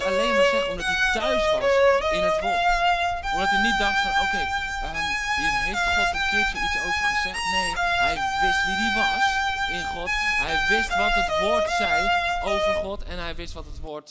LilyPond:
\new Staff \with { instrumentName = "violin" } { \time 4/4 \tempo 4 = 149 cis''2 fis''4 dis''4 | cis''4 dis''4 f''2 | g''1~ | g''16 gis''2 f''4 g''8.~ |
g''16 gis''2 ais''4 f''8.~ | f''16 g''2.~ g''8.~ | g''4 gis''4 g''4 f''4 | dis''4 f''2 dis''4 | }